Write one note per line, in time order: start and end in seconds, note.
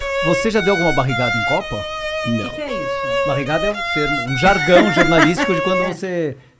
0.00 0.52 C#5
0.53 1.07 F#5
1.08 1.59 F5
1.59 2.67 D#5
2.67 3.46 C#5
3.46 3.73 D#5
3.74 4.27 F5
4.27 4.80 F#5
4.81 5.34 F5
5.37 5.90 C#5